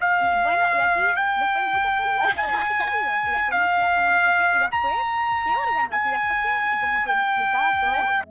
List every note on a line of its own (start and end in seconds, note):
0.00 1.16 F5
1.16 2.34 G5
2.36 3.51 G#5
3.51 4.68 F5
4.71 5.88 A#5
5.90 7.06 G#5
7.06 8.24 G5